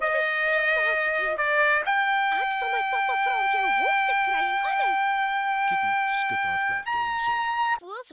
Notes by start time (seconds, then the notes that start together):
0.00 D#5
1.37 D5
1.85 G5
6.85 A#5